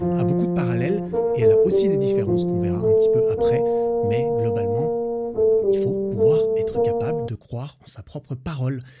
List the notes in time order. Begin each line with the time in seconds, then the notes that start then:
0.00 F3
1.12 A#3
1.39 A3
1.69 G3
2.27 F3
2.80 A3
3.37 A#3
5.35 A3
5.62 G3
6.16 A3
6.74 A#3